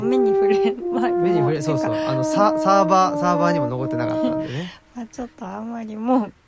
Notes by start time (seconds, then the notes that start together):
0.00 G4
0.80 F4
1.54 D#4
2.99 D4
3.75 D#4